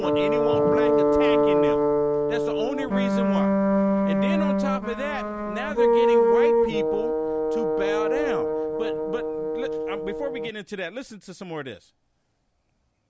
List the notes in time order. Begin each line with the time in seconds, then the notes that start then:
0.00 D3
2.89 G3
4.81 G#3
5.74 A#3
6.68 D#3